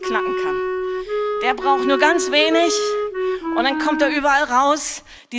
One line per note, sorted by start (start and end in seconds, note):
0.00 1.04 F#4
1.04 1.57 G#4
1.57 2.35 F#4
2.35 2.49 G#4
2.49 2.60 A4
2.60 3.10 G#4
3.10 3.37 F#4
3.40 3.65 E4
3.65 4.17 D#4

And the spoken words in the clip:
knacken kann. Der braucht nur ganz wenig und dann kommt er überall raus. Die